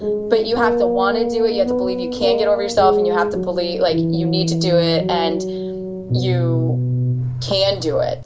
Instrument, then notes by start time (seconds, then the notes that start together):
tuba
0.00 G#3
0.56 A#3
1.64 B3
2.20 A#3
2.77 G#3
3.33 F#3
3.89 E3
4.99 F#3
6.09 B2